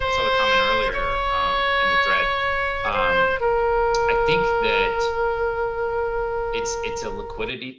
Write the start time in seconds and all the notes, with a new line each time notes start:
0.00 C5
0.93 C#5
2.93 C5
3.40 A#4